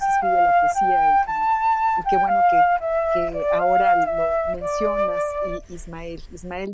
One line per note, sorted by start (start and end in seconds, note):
0.00 0.21 G5
0.21 0.73 F5
0.74 1.25 G5
1.26 2.03 A5
2.04 2.27 G5
2.27 2.79 F5
2.79 3.31 E5
3.33 3.59 D5
3.59 4.05 F5
4.05 4.56 E5
4.60 5.62 D5